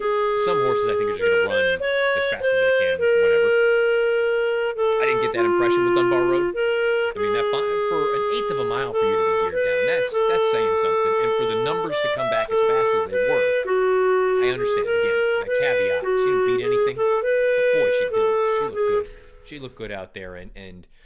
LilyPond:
\new Staff \with { instrumentName = "clarinet" } { \time 4/4 \tempo 4 = 101 gis'2 ais'8 c''8 cis''4 | c''4 ais'2. | a'4 f'2 ais'4 | gis'2. a'4 |
b'4 a'2. | d''8 e''8 a'4 b'4 fis'4~ | fis'8 gis'8 ais'4 b'4 fis'4 | gis'8 a'8 b'4. a'4 gis'8 | }